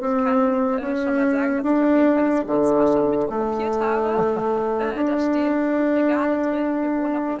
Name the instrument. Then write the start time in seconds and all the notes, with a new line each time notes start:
bassoon
0.00 C4
0.81 C#4
1.63 D4
2.46 D3
3.29 A3
4.94 D4